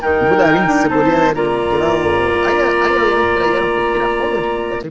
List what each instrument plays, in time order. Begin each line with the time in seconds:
0.00 bassoon D#3, clarinet D#4, oboe A#4, flute G5
0.48 bassoon D#4
0.66 bassoon D4
0.88 bassoon C4, oboe C5, flute A5
1.34 bassoon A#3, clarinet F4, oboe D5, flute A#5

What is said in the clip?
Y puta, Vince se podría haber llevado. Ahí, obviamente la llevaron porque era joven, pues, ¿cachai?